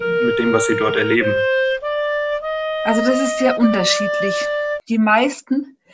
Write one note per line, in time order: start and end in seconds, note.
0.00 1.19 A#4
1.20 1.80 C5
1.81 2.41 D5
2.41 3.59 D#5
3.59 4.79 D5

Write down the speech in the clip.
mit dem, was sie dort erleben? Also das ist sehr unterschiedlich. Die meisten